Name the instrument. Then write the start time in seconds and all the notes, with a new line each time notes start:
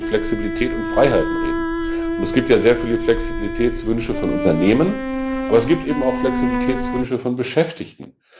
viola
0.01 E4
4.11 D4
4.71 C4
5.87 B3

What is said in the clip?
Flexibilität und Freiheiten reden. Und es gibt ja sehr viele Flexibilitätswünsche von Unternehmen, aber es gibt eben auch Flexibilitätswünsche von Beschäftigten.